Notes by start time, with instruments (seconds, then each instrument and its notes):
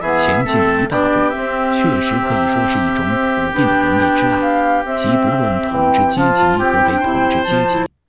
0.00 bassoon E3, clarinet B3, oboe G#4, flute E5
0.44 bassoon A3, clarinet C4, oboe A4
0.90 bassoon B3, clarinet D4, oboe G4, flute D5
1.29 clarinet C4, flute E5
1.36 bassoon C4
2.20 bassoon C3
3.08 bassoon C4
3.52 bassoon B3, clarinet D4, flute G5
4.40 flute F5
4.84 bassoon C4, clarinet C4, flute E5
5.70 bassoon E3, flute G5
6.14 bassoon F3, oboe F4, flute A5
6.34 clarinet F4
6.58 bassoon C4, oboe G4, flute G5
6.81 clarinet E4
6.93 clarinet D4
7.00 bassoon C3, clarinet E4, oboe C5
7.43 bassoon F3, clarinet F4, flute A5
7.69 clarinet E4